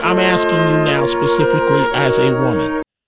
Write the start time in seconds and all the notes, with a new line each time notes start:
0.00 A3 F4 C5 D#5
0.94 A#3 A#4 C#5
1.39 C5
1.89 D#3 F#4 C#5
2.36 D#4